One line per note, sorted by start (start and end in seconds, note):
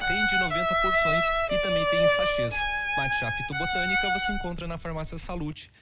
0.00 0.50 F#5
0.50 1.49 E5
1.49 2.50 D5
2.50 3.51 G#5
3.51 4.52 F#5